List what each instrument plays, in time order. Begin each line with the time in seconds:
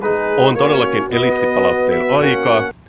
0.00 tuba G#3, trombone D#4, horn G#4, trumpet B4
0.53 tuba A#3, horn F#4, trumpet C#5
0.60 trombone C#4
1.09 tuba B3, trombone B3, trumpet D#5
1.90 trumpet E5
2.17 tuba A#3, trombone C#4, trumpet F#5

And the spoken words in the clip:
On todellakin eliittipalautteen aika.